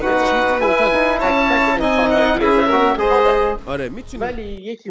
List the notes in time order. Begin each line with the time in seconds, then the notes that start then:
0.00 D#4 F#4 B4 F#5
0.59 E4 G#5
0.92 D#4
1.18 C#4 C#5 A5
1.79 C4 D#4 D#5 G#5
2.09 F#5
2.38 C#4 E4 G#4 E5
2.65 A#4
2.71 F#4
2.97 G#3 G#4 C5 D#5